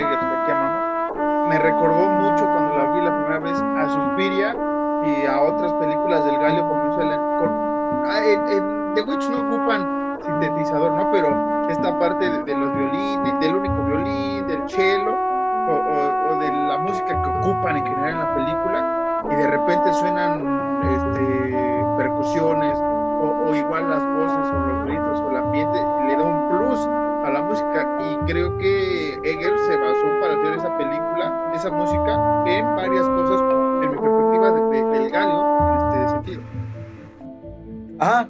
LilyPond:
\new Staff \with { instrumentName = "trombone" } { \time 4/4 \tempo 4 = 53 e'4 d'2 cis'4 | d'1 | cis'4 d'2 cis'4~ | cis'4 fis'2. |
e'4 d'4 cis'4 d'4~ | d'4 cis'4 d'2~ | d'4 g'4 gis'4 e'4 | d'4 c'4 a4 d'4 | }